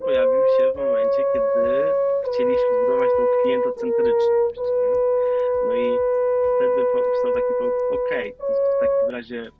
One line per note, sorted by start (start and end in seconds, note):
0.00 0.75 C5
0.75 2.23 C#5
2.23 3.75 B4
3.76 4.52 A#4
4.56 8.36 B4
8.39 9.10 C#5